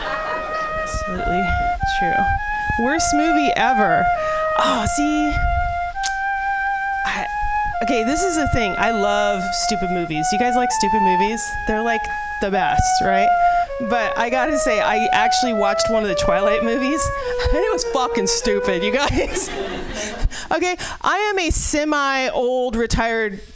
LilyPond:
\new Staff \with { instrumentName = "flute" } { \time 4/4 \tempo 4 = 101 dis''2 f''4 g''4 | gis''4 f''4 g''8 f''8 dis''4 | f''2 g''2 | gis''4 f''2.~ |
f''4 fis''4 a''4 gis''4~ | gis''4 fis''4 f''4 cis''4 | dis''4 fis''4 e''4 d''4 | cis''4 b'4 ais'4 b'4 | }